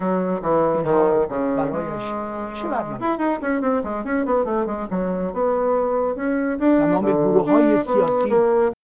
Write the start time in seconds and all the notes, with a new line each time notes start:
0.00 F#3
0.42 E3
0.84 D#3
1.29 C#3
1.71 G#3
3.00 E4
3.17 D#4
3.41 C#4
3.61 C4
3.83 G#3
4.04 C#4
4.25 B3
4.44 A3
4.66 G#3
4.90 F#3
5.33 B3
6.15 C#4
6.58 D4
7.00 D3
7.45 D4
7.85 B3
8.29 A#3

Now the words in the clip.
اینها برایش چه برنامه ای دارید تمام گروه های سیاسی